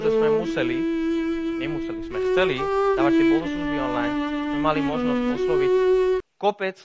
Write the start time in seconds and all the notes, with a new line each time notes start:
0.00 A3
0.43 E4
2.11 F#4
2.57 G4
2.98 E4
3.43 D4
4.72 C#4
4.92 B3
5.35 F#4